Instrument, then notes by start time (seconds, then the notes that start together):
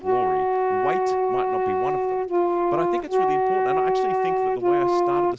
saxophone
0.00 F#4
2.25 F4
3.06 F#4
4.57 F4